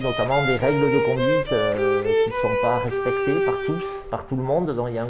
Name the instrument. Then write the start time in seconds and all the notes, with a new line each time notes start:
violin
0.00 D#5
0.30 F5
0.60 A#4
1.16 C5
1.46 D5
1.77 G4
2.05 A4
2.30 B4
2.89 G4